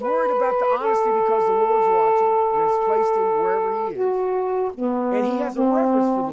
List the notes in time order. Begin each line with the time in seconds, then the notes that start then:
0.00 B4
0.79 A4
3.92 F#4
4.74 B3
5.53 C4